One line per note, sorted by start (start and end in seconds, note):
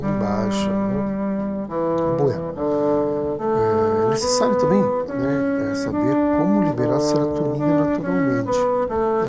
0.01 1.68 G3
1.68 2.52 E3
2.55 3.38 D3
3.38 4.19 A3
4.19 5.04 B3
5.07 5.91 C#4
5.91 6.75 D4
6.75 7.57 D3
7.57 8.00 D4
8.01 8.44 C#4
8.45 8.87 B3
8.88 9.27 A3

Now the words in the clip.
em baixa. Né? Bueno, é necessário também né, é saber como liberar serotonina naturalmente. É,